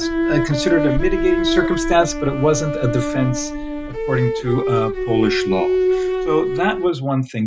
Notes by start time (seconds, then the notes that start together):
0.00 E4
0.50 D4
0.98 E4
1.98 D4
3.93 A4
4.45 G4
4.93 F#4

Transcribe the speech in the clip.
considered a mitigating circumstance, but it wasn't a defense according to uh, Polish law. So that was one thing.